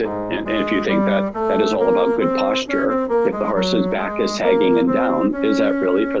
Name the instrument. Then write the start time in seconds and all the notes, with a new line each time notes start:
bassoon
0.03 G#2
0.44 G#3
0.87 G3
1.33 A3
1.79 A#3
2.19 C4
2.68 C#4
2.88 C4
3.08 A#3
3.31 G#3
3.55 F#3
3.96 G#3
4.42 A#3
4.85 C4
5.31 C#4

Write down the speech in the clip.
it? And and if you think that that is all about good posture, if the horse's back is sagging and down, is that really for